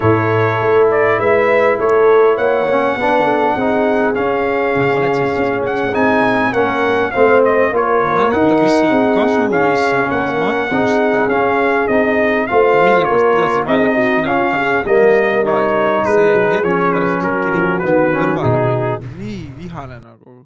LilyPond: <<
  \new Staff \with { instrumentName = "trumpet" } { \time 4/4 \tempo 4 = 101 cis''4. d''8 e''4 cis''4 | fis''2. f''4~ | f''4. fis''8 gis''4 fis''4 | f''8 dis''8 cis''4 fis''2 |
f''4 fis''2 f''4 | dis''4 f''4 cis''4 dis''4 | f''4 dis''4 cis''4 b'4 | cis''8 b'8 ais'4 b'4 gis'4 | }
  \new Staff \with { instrumentName = "horn" } { \time 4/4 a'2 b'4 a'4 | cis''4 b'8 a'8 gis'2~ | gis'2. ais'4 | c''4 ais'2 gis'4~ |
gis'4 ais'4 gis'2~ | gis'4 c''4 ais'4 gis'8 fis'8 | f'8 gis'8 ais'2 gis'4~ | gis'4 fis'2. | }
  \new Staff \with { instrumentName = "trombone" } { \time 4/4 e'1~ | e'8 cis'8 d'4 dis'4 cis'4~ | cis'2 dis'4 cis'4 | c'4 f'4 dis'2 |
cis'2 dis'4 cis'4 | dis'4 f'2 dis'4 | cis'4 ais4 dis'2 | cis'2 b8 cis'8 dis'4 | }
  \new Staff \with { instrumentName = "tuba" } { \time 4/4 a,4 a4 gis4 a4 | ais4 b4 c'4 cis'4 | cis4 cis'4 c'4 ais4 | a4 ais4 dis'4 c'4 |
cis'4 ais4 c'4 cis'4 | c'4 a4 ais4 c'4 | cis'4 g2 gis8 fis8 | f4 fis8 f8 dis4 b,4 | }
>>